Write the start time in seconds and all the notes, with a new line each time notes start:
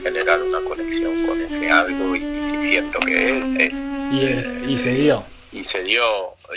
0.00 F#4
0.76 E4
1.48 D4
1.86 C#4
2.19 D4
2.98 C4
3.70 C#4
4.43 B3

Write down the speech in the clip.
generar una conexión con ese algo y, si siento que es, es. Y, es, y se dio. Y se dio,